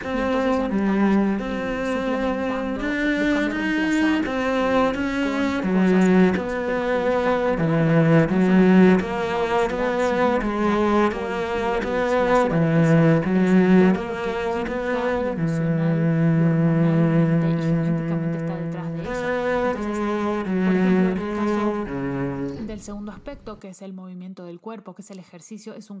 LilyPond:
\new Staff \with { instrumentName = "cello" } { \time 4/4 \tempo 4 = 85 c'4 g4 c'2 | d'4 dis'4 c'4 cis'4 | fis4 b4.~ b16 e4 fis16~ | fis8. ais4 b4 gis4 ais16~ |
ais8. b4 e4 fis4 ais16~ | ais8. b4 e2~ e16~ | e2. b4 | gis4 fis4 gis4 cis4 | }